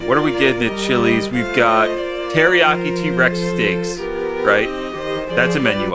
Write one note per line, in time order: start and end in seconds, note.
0.00 0.63 A#3
0.00 0.64 F4
0.00 1.32 A#4
0.00 0.64 D5
0.64 1.31 G3
0.64 1.30 G4
0.64 1.31 D#5
1.31 1.97 A3
1.31 4.60 F4
1.31 2.30 C5
1.31 1.64 F5
1.64 1.96 D#5
1.96 2.64 A#3
1.96 2.62 D5
2.30 3.29 A#4
2.64 3.97 F3
2.64 3.96 C5
3.30 3.95 A4
3.96 4.59 B3
3.96 4.94 G4
3.96 4.60 A#4
4.59 4.92 C4
4.59 4.91 D#4
4.59 5.26 D#5
4.91 5.27 D#3
4.91 5.24 G4
4.91 5.60 C5
5.27 5.59 F3
5.27 5.60 G#4
5.27 5.91 D5
5.59 5.91 G3
5.59 5.76 G4
5.59 5.91 B4
5.76 5.91 F4